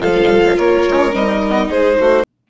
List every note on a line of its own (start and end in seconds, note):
0.00 0.58 F3
0.00 1.12 F4
0.00 0.56 A4
0.00 0.58 F5
0.56 0.86 A#3
0.56 1.68 A#4
0.56 1.14 C#5
0.88 1.13 G#3
1.13 1.69 G3
1.13 2.24 D#4
1.13 1.71 D#5
1.69 1.98 G#3
1.69 1.97 G#4
1.69 2.24 C5
2.00 2.24 A3
2.00 2.24 F#4